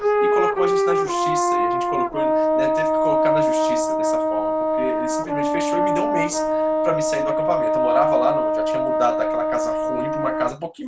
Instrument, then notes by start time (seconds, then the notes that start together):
trombone
0.00 G#4
0.55 G4
1.07 F4
2.11 D#4
5.26 D4
6.31 D#4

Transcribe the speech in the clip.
E colocou a gente na justiça, e a gente colocou, né, teve que colocar na justiça dessa forma, porque ele simplesmente fechou e me deu um mês para me sair do acampamento. Eu morava lá, no, já tinha mudado daquela casa ruim para uma casa um pouquinho